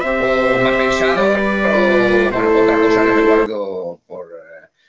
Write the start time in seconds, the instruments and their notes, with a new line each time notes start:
0.00 bassoon C4, viola G4 C5, trumpet E5
1.15 bassoon G3, viola B4, trumpet D5
1.73 viola F4
2.31 bassoon A3, viola E4 A4, trumpet C5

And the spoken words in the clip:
o mal pensado o, bueno, otra cosa que me guardo por, eh,